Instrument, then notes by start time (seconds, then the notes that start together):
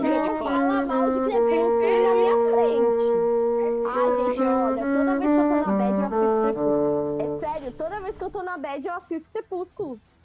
bassoon
0.00 D#4
0.43 C#4
0.88 C4
1.31 A#3
3.91 B3
4.35 C4
4.78 C#4
5.21 D4
5.65 G3
6.09 A3
6.53 D3